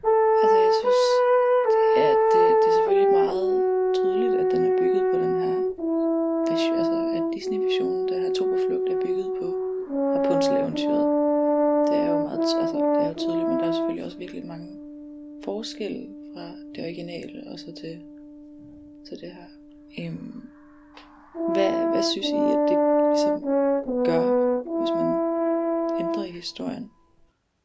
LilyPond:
\new Staff \with { instrumentName = "horn" } { \time 4/4 \tempo 4 = 73 a'4 b'4 a'4. g'8 | fis'2. e'4~ | e'4 fis'2. | cis'4 d'2 e'8 d'8 |
e'4 d'2.~ | d'1~ | d'2 e'4 d'4~ | d'8 cis'8 b4 e'2 | }